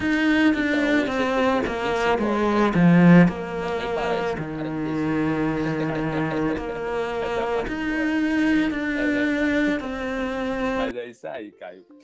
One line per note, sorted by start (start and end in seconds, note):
0.00 0.54 D#4
0.54 1.07 D4
1.07 1.61 C4
1.66 2.18 A#3
2.18 2.73 G#3
2.74 3.27 F3
3.27 4.36 A#3
4.38 6.56 D#3
6.57 7.66 A#3
7.67 8.70 D#4
8.70 9.79 D4
9.79 10.88 C4